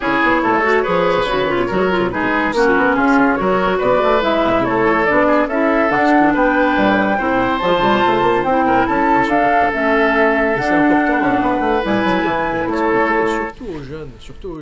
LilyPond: <<
  \new Staff \with { instrumentName = "flute" } { \time 4/4 \tempo 4 = 142 cis''1~ | cis''4 b'4 ais'4 gis'4 | cis''4 d''4 e''4 cis''4 | d''4 e''4 fis''4 g''4~ |
g''2 a''2 | g''4 a''4 f''4 e''4~ | e''4 fis''2. | gis''2 cis''2 | }
  \new Staff \with { instrumentName = "oboe" } { \time 4/4 gis'4 a'4 b'2 | ais'4 gis'4 fis'4 f'4 | ais'4 b'2 a'4~ | a'8 gis'8 a'2 b'4~ |
b'4 c''2.~ | c''8 ais'8 a'2.~ | a'2. b'4~ | b'2 a'2 | }
  \new Staff \with { instrumentName = "clarinet" } { \time 4/4 e'4. fis'8 gis'4 fis'8 f'8 | fis'8 f'8 dis'4 cis'2 | fis'2 e'2 | d'4 e'4 d'2~ |
d'4 e'4 f'2 | e'2 d'4 cis'4~ | cis'4 d'2. | e'1 | }
  \new Staff \with { instrumentName = "bassoon" } { \time 4/4 cis'8 b8 a4 f4 cis4 | fis4 gis4 ais8 b8 cis'4 | fis4 b8 a8 gis4 a4 | b4 cis'4 d'4 b4 |
g4 c'4 f8 g8 a8 ais8 | c'4 cis'4 d'4 a4~ | a4 d'4. cis'8 b8 a8 | g8 fis8 e4 a2 | }
>>